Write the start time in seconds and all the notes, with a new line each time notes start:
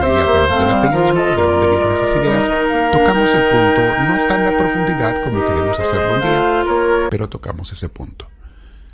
0.00 C4 G4 C5 E5
0.26 A#3
0.48 A3 C4 F5
0.70 G3
0.91 F3 F4 A#4
1.14 A4 D#5
1.35 A#3 A#4 D5
1.78 G#3
2.22 G3 D#4 D#5
2.48 D#3
2.68 A#3 F5
2.92 D4
3.10 D#3 D#4 G5
5.31 D#4 G4 D#5
5.77 G#3 G#4 C5
6.20 A3 F4 F5
6.65 A#3 A#4 C#5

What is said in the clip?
Allí hablamos del ateísmo, de dónde vienen esas ideas. Tocamos el punto, no tan a profundidad como queremos hacerlo un día, pero tocamos ese punto.